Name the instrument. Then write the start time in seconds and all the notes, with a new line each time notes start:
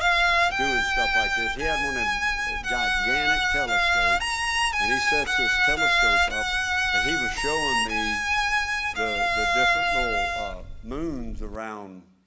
violin
0.00 F5
0.51 G5
1.59 G#5
2.63 F#5
3.67 F5
4.20 A#5
4.72 G#5
5.26 F#5
5.77 F5
6.30 F#5
7.36 A#5
7.89 G#5
8.95 F5